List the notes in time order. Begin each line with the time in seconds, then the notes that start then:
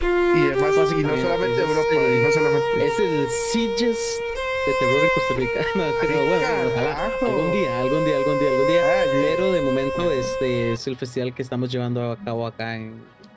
0.01 F4
0.53 G4
1.03 A#4
4.35 C5
5.39 A#4
6.97 C5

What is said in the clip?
Y además, y no solamente Europa, el- y no solamente. Es el Sitges de terror en Costa Rica. No, es que no, bueno, ojalá. Algún día, algún día, algún día, algún día. Ah, Pero de momento este es el festival que estamos llevando a cabo acá en